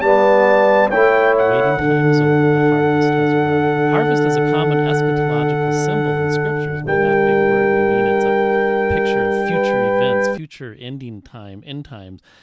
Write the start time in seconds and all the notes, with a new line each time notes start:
0.00 G3 B3 D5 A5
0.90 A3 E4 C#5 G5
1.38 F#5
1.77 D3 D4 A4
6.86 G3 A#4 G5
9.50 B4